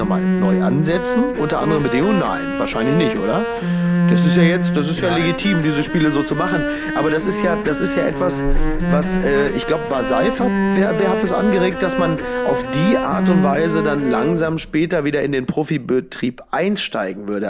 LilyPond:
\new Staff \with { instrumentName = "cello" } { \time 4/4 \tempo 4 = 133 fis2 b4 ais8 gis8 | ais8 c'8 cis'4 a4 ais4 | f2. ais8 c'8 | d'8 ais8 dis'4 d'4 dis'4 |
gis4 cis'4 cis4 dis8 f8 | fis8 gis8 ais4 c'4 g4 | a4 b4 c'4 b4 | c'4 fis4 gis4 a4 | }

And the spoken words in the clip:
nochmal neu ansetzen, unter anderen Bedingungen? Nein, wahrscheinlich nicht, oder? Das ist ja jetzt, das ist ja Nein. legitim, diese Spiele so zu machen. Aber das ist ja, das ist ja etwas, was äh, ich glaube, war Seifert, wer, wer hat das angeregt, dass man auf die Art und Weise dann langsam später wieder in den Profibetrieb einsteigen würde.